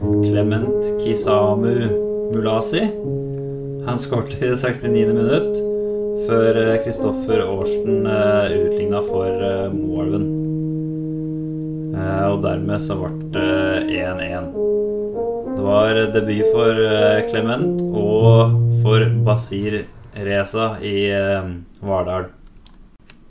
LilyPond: \new Staff \with { instrumentName = "tuba" } { \time 4/4 \tempo 4 = 99 gis,4 gis4 g4 gis4~ | gis4 cis2. | gis2. cis'8 c'8 | ais8 gis8 g4 gis4 ais4 |
dis1~ | dis2 dis'4 cis'4 | gis4 ais8 c'8 cis'4 a4 | ais4 f4 ais,2 | }